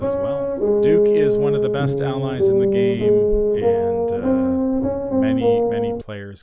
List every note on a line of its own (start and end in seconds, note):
0.01 0.59 C#4
0.59 1.79 G#3
1.79 2.38 C#3
2.38 2.98 G3
2.99 3.59 G#3
3.61 4.21 A#3
4.22 4.82 C4
4.82 5.10 C#4
5.10 5.40 C4
5.40 6.00 A#3